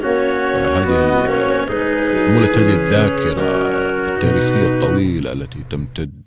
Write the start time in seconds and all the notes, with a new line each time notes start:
0.00 A#3 C#4 F#4 C#5
0.84 B3 D#5
1.26 A#3 C#4 C#5
1.67 G#3 D#4 G#4 B4
2.11 F#3
2.51 E3 C#4
2.93 C#3
3.35 F#3 F#4 A#4
4.15 D#4 B4
4.22 B2